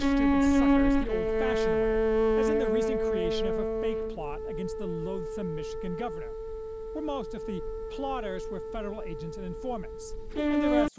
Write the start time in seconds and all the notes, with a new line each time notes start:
0.00 C#4
1.08 A3
4.15 A4
10.36 D4